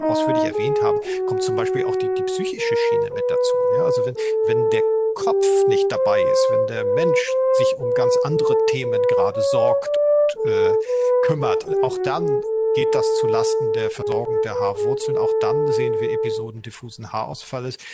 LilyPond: \new Staff \with { instrumentName = "horn" } { \time 4/4 \tempo 4 = 116 dis'4 gis'4 fis'2~ | fis'4 ais'4 b'2 | a'2 g'4. c''8~ | c''4 b'4 c''4 b'4 |
a'4 b'4 cis''4 d''4 | a'4 b'4 a'8 g'8 fis'8 gis'8 | a'2. gis'8 a'8 | b'8 gis'8 a'2. | }